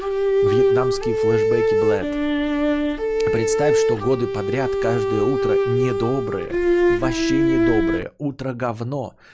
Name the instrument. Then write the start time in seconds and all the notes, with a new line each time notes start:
viola
0.00 G4
1.00 A4
2.00 D4
2.98 A4
4.00 G4
6.50 F4
7.00 E4